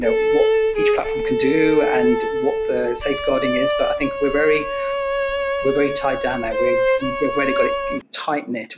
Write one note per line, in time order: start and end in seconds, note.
0.02 0.74 A4
0.74 0.99 G#4
1.03 3.00 A4
3.00 4.00 D5
4.00 6.50 C#5
6.51 7.00 C5
7.00 8.00 C#5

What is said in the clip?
know what each platform can do and what the safeguarding is. But I think we're very we're very tied down there. We've, we've already got it tight knit.